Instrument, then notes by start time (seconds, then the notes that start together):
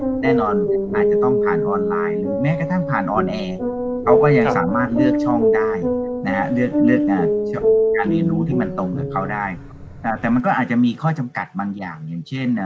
tuba
0.00 C4
0.24 A#3
0.46 G#3
0.65 G3
0.91 G#3
2.23 C#4
3.15 F#3
3.59 B3
4.05 A3
4.48 B3
4.67 C#4
4.95 D4
5.39 A3
5.82 B3
6.26 C#4
6.71 D4
7.15 G#3
7.61 A3
8.05 E3
8.50 F#3
8.93 C#3